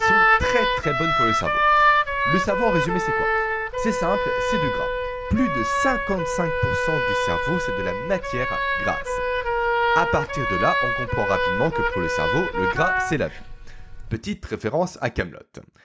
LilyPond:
\new Staff \with { instrumentName = "oboe" } { \time 4/4 \tempo 4 = 146 a'4 b'4 e''4. d''8~ | d''4 cis''4 b'4 a'4~ | a'4 b'2.~ | b'4 cis''2 b'4~ |
b'1 | cis''2 b'4 ais'4~ | ais'4 cis''2 b'4~ | b'8 ais'8 b'4. ais'8 fis'4 | }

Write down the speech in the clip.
sont très très bonnes pour le cerveau. Le cerveau en résumé c'est quoi? C'est simple, c'est du gras. Plus de 55% du cerveau c'est de la matière grasse. À partir de là, on comprend rapidement que pour le cerveau, le gras c'est la vie. Petite référence à Camelot.